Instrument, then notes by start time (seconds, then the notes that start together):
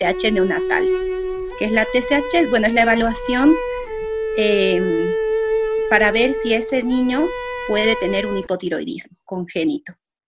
viola
0.01 F#4
1.50 B4
2.67 A#4
3.08 B4
3.86 A4
6.90 B4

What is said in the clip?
neonatal. ¿Qué es la TSH? Bueno, es la evaluación em, para ver si ese niño puede tener un hipotiroidismo congénito,